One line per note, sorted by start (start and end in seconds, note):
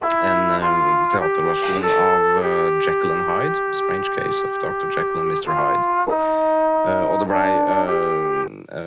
0.02 0.62 E4
0.62 1.20 F4
1.20 1.81 G4
1.82 2.42 A4
2.42 5.45 G4
5.47 6.07 F4
6.09 7.28 D#4
7.28 7.87 D4
7.87 8.47 G4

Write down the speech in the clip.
en teaterversjon av Jekyll and Hyde, 'Strange Case of Dr. Jekyll and Mr. Hyde'. Og det blei